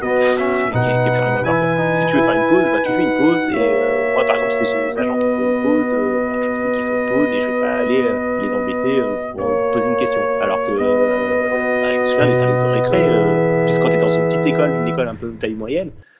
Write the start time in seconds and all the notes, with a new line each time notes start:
0.00 B3 F#4 D#5
0.37 C#4 E5
0.71 B2 D#4 B4 F#5
1.43 E3 E4 G#5
1.77 D#4
2.12 E4
2.81 D#4 F#4 F#5
3.53 A#3 C#5 E5
4.95 B3 B4 D#5
9.37 A#3 C#5
10.77 B3 B4 D#5
11.50 B3 F#4
12.20 B2
12.86 E3 G#4 E5